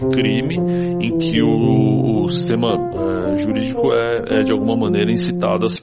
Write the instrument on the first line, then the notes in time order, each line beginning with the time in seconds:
tuba
0.00 C3
0.55 F3
1.08 E3
1.32 D3
1.61 C3
2.13 F3
2.68 F4
2.95 E4
3.23 D4
3.48 C4
3.74 A#3
4.29 C4
4.82 F3